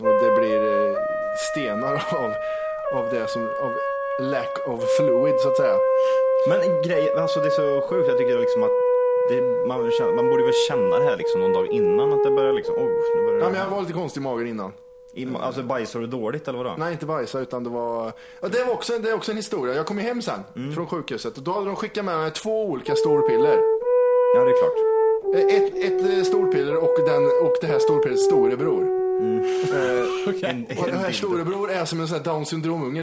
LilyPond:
\new Staff \with { instrumentName = "horn" } { \time 4/4 \tempo 4 = 63 c''8 cis''8 dis''2 cis''4~ | cis''4 c''2~ c''16 cis''8.~ | cis''16 b'2 ais'4 b'8 ais'16~ | ais'16 gis'4 ais'4 b'4.~ b'16~ |
b'1~ | b'1 | a'4 b'4 a'8 g'8 fis'4 | b'4 a'8 g'8 fis'2 | }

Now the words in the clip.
Och det blir eh, stenar av, av det som, av lack of fluid så att säga. Men grej, alltså det är så sjukt, jag tycker liksom att det, man, man borde väl känna det här liksom någon dag innan att det börjar liksom, oh, nu börjar det Ja, men jag var lite konstig i magen innan. I, alltså bajsar du dåligt eller vadå? Nej, inte bajsa, utan det var... Ja, det, var också, det är också en historia. Jag kom ju hem sen Mm. från sjukhuset och då hade de skickat med mig två olika storpiller. Ja, det är klart. Ett, ett storpiller och, den, och det här storpillets storebror. Mm. Eh, En- och det en här storebror är som en sån här down syndromunge.